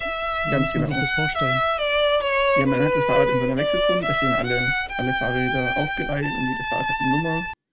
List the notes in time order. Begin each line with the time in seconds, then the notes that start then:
0.00 E5
0.90 F#5
1.34 E5
1.78 D5
2.21 C#5
2.65 B4
3.57 D5
4.01 E5
4.43 F#5
4.88 G5
6.21 A5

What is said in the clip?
wie muss man genau. sich das vorstellen? Ja, man hat das Fahrrad in so einer Wechselzone, da stehen alle, alle Fahrräder aufgereiht und jedes Fahrrad hat eine Nummer,